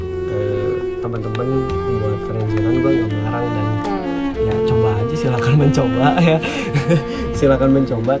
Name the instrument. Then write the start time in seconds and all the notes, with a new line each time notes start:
viola
0.00 F#4
1.21 G4
2.48 E4
3.09 D4
4.03 C#4
4.35 A3
4.96 A#3
5.58 C4
6.19 A#3